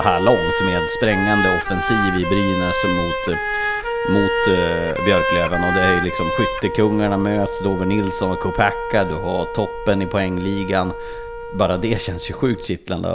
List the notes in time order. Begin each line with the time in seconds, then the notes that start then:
0.00 A#4
1.09 G#4
1.64 G4
2.21 C5
3.31 G#4
3.83 A#4
4.95 C5
5.51 G4
6.07 C5
6.62 A#4